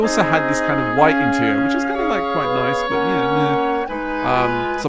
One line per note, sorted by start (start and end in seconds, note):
0.00 0.95 C4
0.00 0.96 D#4
0.00 1.93 G#4
0.00 0.96 D#5
0.95 2.40 C#4
0.95 1.92 C#4
0.95 2.89 F5
1.93 2.87 G#4
1.93 3.87 C#5
2.41 2.89 B3
2.87 3.85 A#3
2.87 3.84 C#4
2.87 3.86 F#5
3.86 4.84 G#3
3.86 4.32 D#4
3.86 4.84 B4
3.86 4.83 G#5
4.32 4.80 F4